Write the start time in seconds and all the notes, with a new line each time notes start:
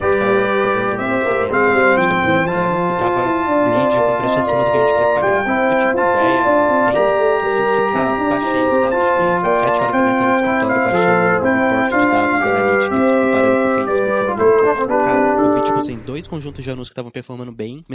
0.00 G3 G4 B4 D5
0.97 C4 C5 E5
1.24 A#3
1.49 G#3 C4 F5
1.73 G3
1.96 F3 G5
2.24 E3
2.45 F3 F4 A5
2.99 F4
3.23 E4
3.46 D4 D5
3.74 C4
3.97 A#3
4.21 C4 D#5
4.44 A#3 D5 A#5
4.71 A3
4.95 A#3
5.21 G3 G5
5.45 C4 E4 C5
5.93 F4 A5
6.20 E4
6.42 D4 D5
6.68 C4
6.94 A#3 G4 A#5
7.18 A3
7.42 G3 A#4
7.92 C4 E5
8.17 D4 D5
8.41 D#4 C5
8.70 C4
8.90 F4 A5
9.18 F3
9.42 A#3 D5 G5
9.66 A5
9.78 A#5
9.92 C4 C5 G5
10.42 E4
10.68 F5
10.91 F3 A4
11.42 C4 E4 G5
11.91 D4 F4 F5
12.40 G3 G4 B4
12.90 C4 C5 E5
13.86 G3 B4 D5
14.26 F4
14.37 A3 E4 A4 C5
14.63 D4
14.76 C4
14.87 B3 D4 G4 B4
15.10 C4
15.37 D4 A4